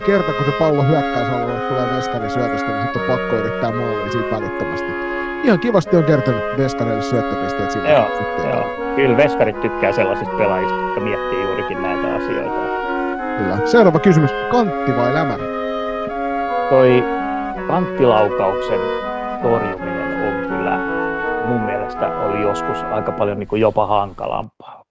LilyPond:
<<
  \new Staff \with { instrumentName = "flute" } { \time 4/4 \tempo 4 = 82 dis''4 f''4 fis''4 f''4 | dis''2 cis''2 | dis''4 f''2. | fis''4 gis''4 ais''4 gis''4~ |
gis''4 fis''2. | f''4 dis''4 f''4 fis''4 | cis''4 dis''2 cis''8 b'8 | a'2 gis'2 | }
  \new Staff \with { instrumentName = "oboe" } { \time 4/4 c''4 cis''4 dis''4 cis''4~ | cis''4 c''4 gis'2 | c''4 cis''2.~ | cis''4 b'4 ais'4 dis''4 |
cis''8 b'8 ais'4 gis'8 ais'8 c''4 | cis''4 dis''4 cis''2 | b'8 ais'8 b'4. a'8 gis'4 | fis'2 e'2 | }
  \new Staff \with { instrumentName = "clarinet" } { \time 4/4 gis'1 | ais'4 gis'8 fis'8 f'2 | gis'1 | cis'4 f'4 fis'2 |
f'4 fis'8 f'8 dis'4 gis'4~ | gis'2. cis'4 | fis'2 b4 cis'4~ | cis'4 b2. | }
  \new Staff \with { instrumentName = "bassoon" } { \time 4/4 gis4 cis'4 c'4 cis'4 | fis4 gis4 cis2 | gis4 cis'2 b4 | ais4 gis4 fis4 b4 |
cis'4 dis'8 cis'8 c'8 ais8 gis4 | cis'4 c'4 cis'8 b8 ais8 gis8 | fis4 b8 ais8 gis8 fis8 f4 | fis8 e8 dis8 b,8 e2 | }
>>